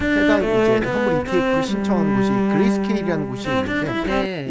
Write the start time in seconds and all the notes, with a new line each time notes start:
0.00 D4
0.41 A3
0.84 B3
1.26 C4
1.67 G3
3.44 C4
3.66 D4
3.86 E4
4.07 C4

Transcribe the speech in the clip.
해당 이제 현물 ETF를 신청한 곳이 그레이스케일이라는 곳이 있는데 네.